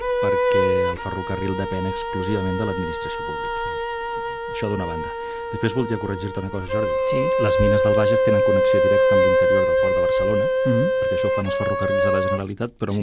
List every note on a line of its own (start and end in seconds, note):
0.00 0.95 B4
0.97 6.68 A#4
6.68 11.44 C5
11.45 12.40 C#5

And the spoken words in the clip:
perquè el ferrocarril depèn exclusivament de l'administració pública. Sí. Això d'una banda. Després voldria corregir-te una cosa, Jordi. Sí. Les mines del Bages tenen connexió directa amb l'interior del port de Barcelona, mm -hmm. perquè això ho fan els ferrocarrils de la Generalitat, però amb sí.